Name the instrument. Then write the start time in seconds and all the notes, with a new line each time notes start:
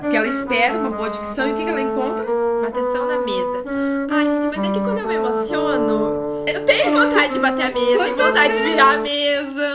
bassoon
0.01 D4
0.23 C#4
0.46 B3
0.67 A3
0.90 G#3
1.38 A3
2.25 A#3
2.72 B3
3.64 C#4
4.08 D4
4.55 G3
5.02 A3
5.46 D3
6.82 D4
7.28 C4
7.71 B3
8.18 A3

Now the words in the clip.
Porque ela espera uma boa dicção e o que que ela encontra? Bateção na mesa. Ai, gente, mas é que quando eu me emociono, eu tenho vontade de bater a mesa, tenho vontade de vezes? virar a mesa.